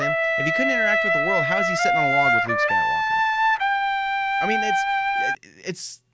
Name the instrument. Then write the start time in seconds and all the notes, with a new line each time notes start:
trumpet
0.00 E5
1.78 F5
2.48 D5
2.68 A5
3.59 G5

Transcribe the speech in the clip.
in. If he couldn't interact with the world, how is he sitting on a log with Luke Skywalker? I mean, it's it's